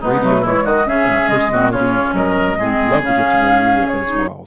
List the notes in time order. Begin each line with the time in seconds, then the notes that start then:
0.00 G#3 B3 D#4 B4
0.22 F#3 A3
0.41 E3 G#3 E4 C#5
0.64 D#3 F#4 D#5
0.85 C#3 C#4 G#4 E5
1.27 G#3 D#5
1.51 C4 F#4
1.71 C#3 C#4 F4 C#5
2.12 F#3 A#4 D#5
2.57 G#3 C4 G#4
3.00 C#3 C#4 F5
3.87 C#5
4.07 D#4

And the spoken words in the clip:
radio uh, personalities, and we'd love to get to know you as well.